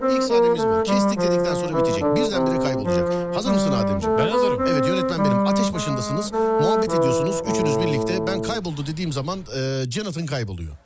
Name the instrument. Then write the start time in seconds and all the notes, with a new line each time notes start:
bassoon
0.00 C4
0.28 A#3
0.56 A3
0.86 G3
1.15 F3
1.70 E3
1.99 D3
2.31 C3
2.84 F3
3.45 G3
4.01 A3
4.30 B3
4.57 C4
5.16 G3
5.72 G#3
6.31 A3
6.86 E3
7.43 A2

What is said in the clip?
İlk sahnemiz bu. Kestik dedikten sonra bitecek. Birdenbire kaybolacak. Hazır mısın Ademciğim? Ben hazırım. Evet yönetmen benim. Ateş başındasınız. Muhabbet ediyorsunuz. Üçünüz birlikte. Ben kayboldu dediğim zaman e, Jonathan kayboluyor.